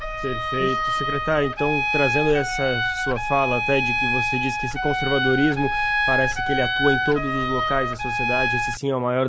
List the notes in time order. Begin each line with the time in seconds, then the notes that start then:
0.00 D#5
1.56 G#5
2.34 F#5
3.15 G#5
4.75 F#5
5.56 G#5
6.35 F#5
7.15 D#5
7.98 G#5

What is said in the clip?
Perfeito. Secretário, então, trazendo essa sua fala até de que você disse que esse conservadorismo parece que ele atua em todos os locais da sociedade, esse sim é o maior